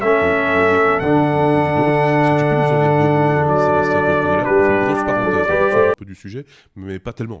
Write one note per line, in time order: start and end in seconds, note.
0.00 1.01 A3
0.00 1.02 C#4
0.00 4.46 A4
0.00 0.99 E5
0.99 3.47 D3
0.99 5.48 D4
0.99 3.47 F#5
3.47 4.46 F#3
3.47 4.44 D5
4.44 5.23 G3
4.44 5.20 G4
4.44 4.94 B4
4.96 5.94 D5
5.23 5.46 F#3
5.23 5.48 A4
5.46 5.71 G3
5.46 5.94 G4
5.46 5.70 B4
5.70 5.94 A3
5.70 5.94 C5